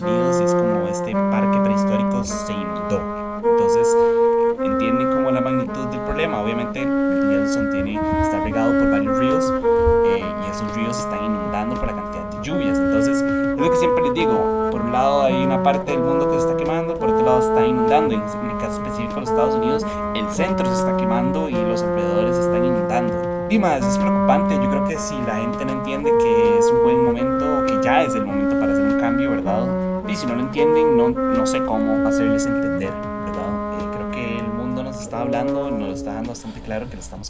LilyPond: \new Staff \with { instrumentName = "bassoon" } { \time 4/4 \tempo 4 = 53 f4 g4 gis4 ais4 | c'4 gis4 cis'4 dis'8 cis'8 | c'8 ais8 gis2 cis'4 | b8 a8 gis8 fis8 e4 a4 |
gis4 a8 gis8 fis4 f4~ | f4 g4 gis4 ais4 | c'4 cis'4 fis8 gis8 ais8 c'8 | cis'4 gis2 cis4 | }